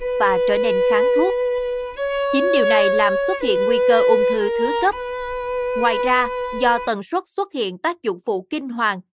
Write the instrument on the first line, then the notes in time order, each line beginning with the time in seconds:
violin
0.00 B4
1.96 C#5
3.40 B4
4.39 A#4
4.91 B4